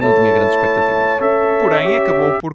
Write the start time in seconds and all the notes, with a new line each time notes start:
0.00 A3 E4 C#5 A5
1.19 C#4 A4 E5
1.84 G4